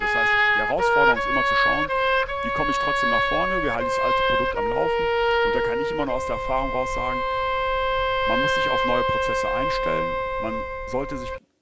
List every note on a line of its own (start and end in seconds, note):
0.00 0.73 G#4
0.78 1.15 A#4
1.15 1.88 C#5
1.88 2.26 C5
2.27 3.78 C#5
3.78 4.54 C5
4.55 6.07 A#4
6.08 11.38 C5